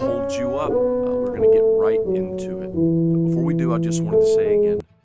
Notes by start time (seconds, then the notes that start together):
0.00 C#4
0.69 B3
1.38 A3
2.05 F#3
2.73 E3
4.10 A3
4.44 G#3